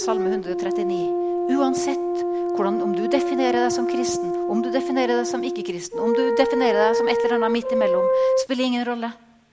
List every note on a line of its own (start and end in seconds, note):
0.00 0.42 F#4
0.43 5.92 F4
5.92 7.61 A#4
7.62 8.46 C5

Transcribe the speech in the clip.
Salme 139. Uansett hvordan, om du definerer deg som kristen, om du definerer deg som ikke-kristen, om du definerer deg som et eller annet midt imellom, spiller ingen rolle.